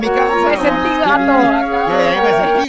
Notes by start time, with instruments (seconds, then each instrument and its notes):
0.00 bassoon A#3, clarinet F#4, oboe C#5, flute F#5
0.28 clarinet F4, flute A#5
0.53 bassoon C4, clarinet D#4, oboe D#5, flute G#5
1.07 bassoon C#4, clarinet C#4, oboe G#4, flute F5
1.60 clarinet G#4, oboe C#5
1.87 bassoon C4
2.13 bassoon A#3, clarinet A#4, flute G5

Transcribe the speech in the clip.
mi casa. Me sentí no gato, acaba Que de- me sentí